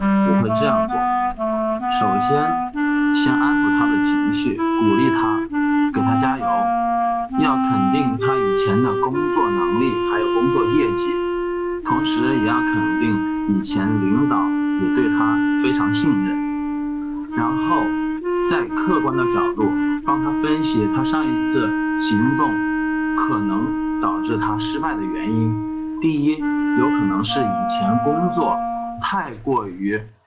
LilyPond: \new Staff \with { instrumentName = "clarinet" } { \time 4/4 \tempo 4 = 66 g8 a8 b8 a8 b4 d'4~ | d'4 e'4 d'8 c'8 ais4 | c'4 g'4 f'2~ | f'4 dis'2 d'4~ |
d'2. dis'4 | f'8 dis'8 f'8 d'8 dis'2~ | dis'1~ | dis'4 d'4 ais2 | }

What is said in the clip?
我会这样做：首先，先安抚他的情绪，鼓励他，给他加油，要肯定他以前的工作能力还有工作业绩，同时也要肯定以前领导也对他非常信任，然后。在客观的角度帮他分析他上一次行动可能导致他失败的原因。第一，有可能是以前工作太过于，